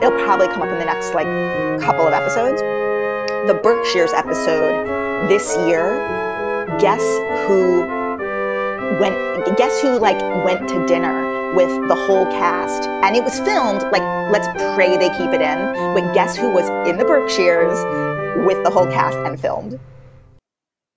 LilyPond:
<<
  \new Staff \with { instrumentName = "trumpet" } { \time 4/4 \tempo 4 = 99 ais'4 cis''4 dis''4 f''4 | dis''2 cis''4 dis''4 | e''4 fis''8 gis''4. e''4~ | e''4. d''4 e''4 fis''8~ |
fis''8 g''8 f''8 e''2 d''8 | g''2. a''4 | g''2 a''4 g''8 f''8 | e''4 d''2 e''4 | }
  \new Staff \with { instrumentName = "horn" } { \time 4/4 f'4 ais'4 c''4 cis''4 | c''2 ais'4 gis'4~ | gis'4 cis''8 b'8 a'8 b'8 gis'8 a'8~ | a'8 g'8 a'8 b'4 c''4.~ |
c''8 b'4 g'2~ g'8~ | g'2 c''2 | d''4 c''2 b'4 | c''2 b'4 c''4 | }
  \new Staff \with { instrumentName = "trombone" } { \time 4/4 cis'4 fis'2 gis'4~ | gis'2 f'8 fis'8 e'8 dis'8 | cis'4 dis'8 e'4. d'8 c'8 | d'8 e'8 f'8 g'2 a'8~ |
a'8 d'4 c'2~ c'8 | d'2 e'4 f'8 e'8 | d'4 e'4 f'8 e'8 d'4 | c'4 a'4 g'2 | }
  \new Staff \with { instrumentName = "tuba" } { \time 4/4 ais4 fis4 f8 dis8 cis4 | gis2 ais4 c'4 | cis'8 b8 a8 gis8 fis8 gis8 e8 a8 | b8 c'4 g4 c'8 b8 a8~ |
a8 g4 c'2~ c'8 | b2 c'4 f4 | g4 c'4 f4 g4 | a4 f8 d8 g4 c4 | }
>>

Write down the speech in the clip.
It'll probably come up in the next like couple of episodes. The Berkshires episode this year. Guess who went guess who like went to dinner with the whole cast and it was filmed like let's pray they keep it in but guess who was in the berkshires with the whole cast and filmed